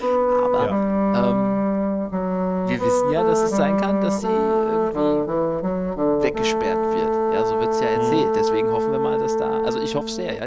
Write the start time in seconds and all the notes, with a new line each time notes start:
0.00 B3
0.68 G3
2.11 F#3
2.78 B3
3.15 A3
3.49 G3
4.21 A3
4.93 D3
5.26 E3
5.61 F#3
5.95 D3
6.33 A3